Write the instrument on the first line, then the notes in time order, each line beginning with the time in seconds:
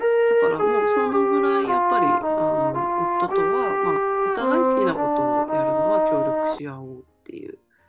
trombone
0.00 A#4
0.58 G#4
1.11 G4
1.67 F4
2.21 D#4
2.74 F4
3.30 G4
4.39 C4
4.95 D4
5.47 D#4